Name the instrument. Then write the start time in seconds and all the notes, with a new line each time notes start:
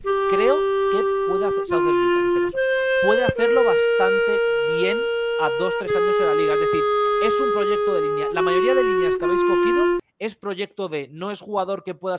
clarinet
0.04 G4
1.68 F4
2.52 C5
3.35 A#4
5.85 G#4
8.33 F#4
9.19 F4